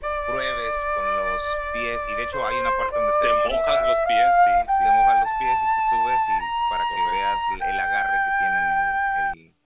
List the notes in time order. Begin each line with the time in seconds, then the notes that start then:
0.02 D5
2.32 C5
2.91 D5
3.50 E5
4.05 F5
4.66 G5
5.24 A5
6.39 A#5
7.59 G5